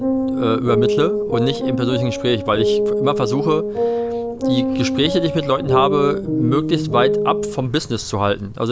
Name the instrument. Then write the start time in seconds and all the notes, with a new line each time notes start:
tuba
0.00 C4
0.65 G#3
1.30 A#3
1.60 C4
1.89 C#4
2.54 G#3
3.74 A#3
4.41 C4
5.03 C#4
5.66 G3
6.23 D#3
6.90 G#3